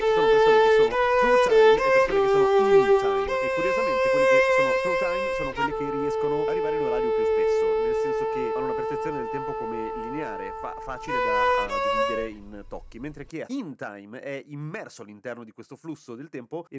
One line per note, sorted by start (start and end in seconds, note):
0.00 0.90 A4
0.91 1.49 B4
1.49 1.78 A4
1.78 2.08 C5
2.10 3.27 G4
3.27 5.52 C5
5.55 5.70 A#4
5.70 11.07 A4
11.07 11.67 B4
11.69 12.29 C#5